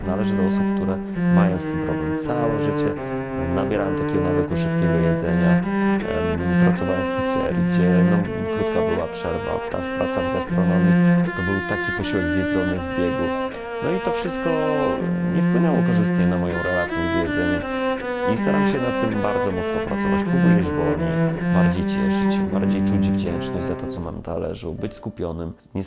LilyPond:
\new Staff \with { instrumentName = "cello" } { \time 4/4 \tempo 4 = 80 g4. f8 dis4 d4 | c4 d4 e4 f8 g8 | a8 f8 c'4 f4 a4 | ais4 c'4 f4 f'4 |
d'4 c'4 ais4 c'4 | f2 f'8 e'8 d'8 c'8 | b8 g8 c'8 b8 a8 g8 f8 d8 | e8 f8 g4 g,4 c4 | }